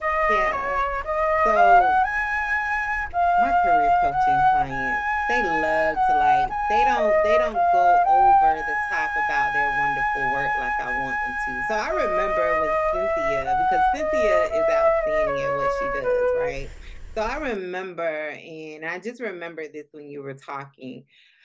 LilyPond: \new Staff \with { instrumentName = "flute" } { \time 4/4 \tempo 4 = 116 dis''4 cis''4 dis''4 f''8 fis''8 | gis''2 f''2 | fis''4 gis''2~ gis''8 fis''8~ | fis''8 gis''4 dis''4 f''4 g''8~ |
g''8 gis''2.~ gis''8~ | gis''2. dis''4~ | dis''4 e''4 fis''4 dis''4 | e''4 dis''8 cis''4. b'4 | }